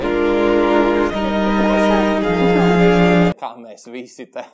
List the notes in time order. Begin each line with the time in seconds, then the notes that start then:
0.00 G#3 D4 F4 A#4
1.09 G3 D#4 A#4 D#5
2.20 G#4 F5
2.28 F3
2.77 D4